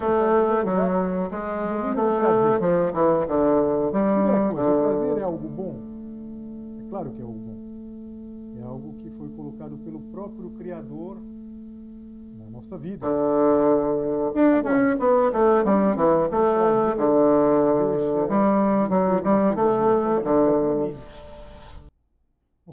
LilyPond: \new Staff \with { instrumentName = "bassoon" } { \time 4/4 \tempo 4 = 92 a4 fis4 gis4 a4 | f8 e8 d4 g4 d4 | a1~ | a1~ |
a1 | d2 d'8 cis'8 b8 a8 | g8 e8 a4 d2 | g4 fis8 g8 a4 d4 | }